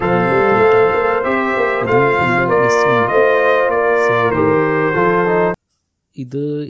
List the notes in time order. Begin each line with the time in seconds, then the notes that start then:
0.00 F3 A4 C5 F5
0.29 G3
0.58 A3
0.93 A#3
1.23 C4 G4 E5
1.56 A#3
1.86 A3 F4 F5
2.18 F3
2.48 A#3 A#4 D5
3.07 A3 C5 D#5
3.67 A#3 A#4 D5
4.30 D#3 G4 C5
4.93 F3 F4 A4
5.26 D#4